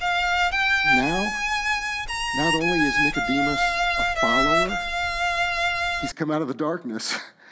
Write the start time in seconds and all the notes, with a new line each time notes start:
0.00 F5
0.51 G5
1.02 G#5
2.08 A#5
2.60 G#5
3.13 F5
4.15 E5
4.68 F5